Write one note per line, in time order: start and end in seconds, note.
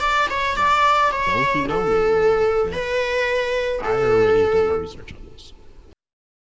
0.00 0.27 D5
0.30 0.56 C#5
0.56 1.11 D5
1.11 1.66 C#5
1.69 2.72 A4
2.72 3.81 B4
3.83 4.92 A4